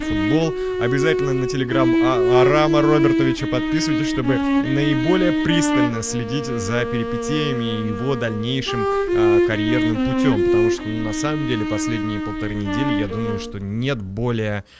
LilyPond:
\new Staff \with { instrumentName = "viola" } { \time 4/4 \tempo 4 = 142 dis'4 fis'2. | e'4 fis'4 e'2 | dis'2 cis'4 dis'4~ | dis'4 d'4 ais2~ |
ais1~ | ais8 g'4 f'4 dis'4 c'8~ | c'8 f'4 dis'2~ dis'8~ | dis'2 d'4 ais4 | }